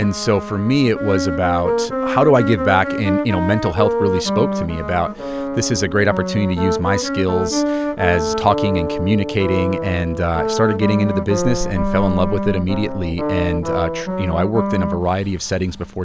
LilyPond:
\new Staff \with { instrumentName = "bassoon" } { \time 4/4 \tempo 4 = 128 gis2 cis'4 c'8 ais8 | c'4 cis'8 c'8 cis'8 d'8 dis'4 | ais4 g4 gis4 cis4~ | cis4 fis4 a8 b8 cis'8 a8 |
d'4 a4 d2 | e2 a4 g4 | f4 g2 c4 | d4 e4 fis4 g4 | }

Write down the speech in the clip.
And so for me, it was about how do I give back? And, you know, mental health really spoke to me about this is a great opportunity to use my skills as talking and communicating. And uh, I started getting into the business and fell in love with it immediately. And, uh, tr- you know, I worked in a variety of settings before